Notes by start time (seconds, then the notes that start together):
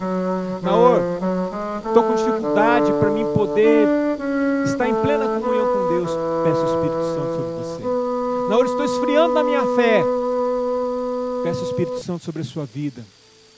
0.00 F#3
0.62 F3
1.20 F#3
1.51 G#3
1.83 A3
2.40 D3
3.62 D4
4.18 C#4
4.80 A3
5.40 B3
6.02 E3
7.80 B3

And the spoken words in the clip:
Naor, estou com dificuldade para mim poder estar em plena comunhão com Deus. Peço o Espírito Santo sobre você. Naor, estou esfriando na minha fé. Peço o Espírito Santo sobre a sua vida.